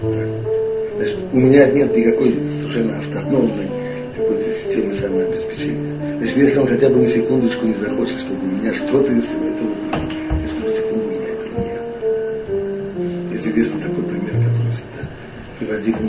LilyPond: \new Staff \with { instrumentName = "tuba" } { \time 4/4 \tempo 4 = 130 a,4 a4 gis8 fis8 gis4 | a4 d2 d'8 cis'8 | b4 a4 g4 a4 | d4 d'8 c'8 gis4 a4 |
b4 c'2 d'4 | dis'2. a4~ | a4 ais4 a4 g4 | f4 dis4 f4 ais,4 | }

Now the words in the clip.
значит, у меня нет никакой совершенно автономной какой-то системы самообеспечения. Значит, если он хотя бы на секундочку не захочет, чтобы у меня что-то из всего этого было, я чтобы секунду у меня этого нет. Есть известный такой пример, который всегда приводили